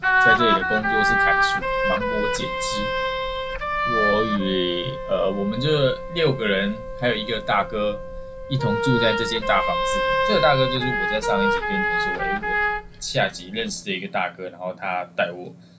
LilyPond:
\new Staff \with { instrumentName = "oboe" } { \time 4/4 \tempo 4 = 150 fis'4 e'8 fis'8 g'2 | c''4 b'4 c''2~ | c''4 d''2 c''4~ | c''1~ |
c''1~ | c''4. ais'2 c''8~ | c''2. gis'4 | ais'4 gis'4. g'8 gis'4 | }